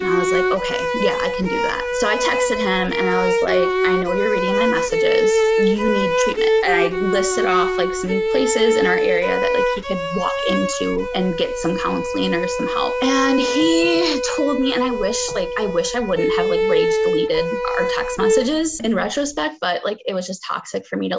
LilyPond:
\new Staff \with { instrumentName = "violin" } { \time 4/4 \tempo 4 = 104 fis'4 b'4. ais'8 b'4~ | b'4 ais'4 fis'4 b'4~ | b'8 a'4. b'4 a'8 g'8 | fis'2 a'2 |
b'4 cis''2 b'4~ | b'1~ | b'1 | a'2 b'4. a'8 | }